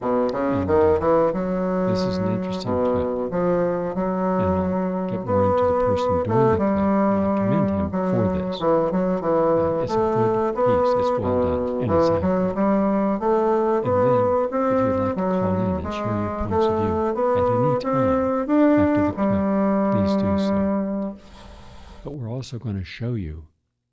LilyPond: \new Staff \with { instrumentName = "bassoon" } { \time 4/4 \tempo 4 = 91 b,8 cis8 dis8 e8 fis2 | b,4 f4 fis2 | b4. a8 g2 | fis4 e8 fis8 e4 a4 |
b4 b,4 e8 fis8 g4 | a4 b4 c'4 fis4 | gis4 a4 b4 c'4 | d'4 g2. | }